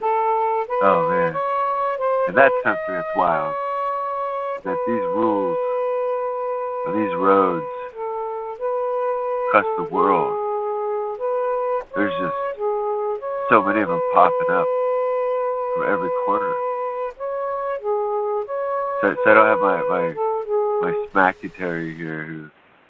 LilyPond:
\new Staff \with { instrumentName = "saxophone" } { \time 4/4 \tempo 4 = 91 a'4 b'4 cis''4 c''8 b'8 | dis''4 cis''2 b'4~ | b'1 | a'4 b'4. a'8 gis'4~ |
gis'4 b'4 cis''4 gis'4 | cis''4 b'2.~ | b'2 cis''4 gis'4 | cis''4 b'4. a'8 gis'4 | }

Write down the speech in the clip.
oh man, and that's something that's wild that these rules and these roads across the world, there's just so many of them popping up from every corner. So, so I don't have my my my smacky Terry here who